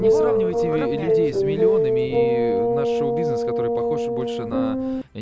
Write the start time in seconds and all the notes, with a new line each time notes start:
0.00 A3
0.51 A#3
1.04 A3
1.33 G3
1.57 A3
2.11 A#3
4.51 C4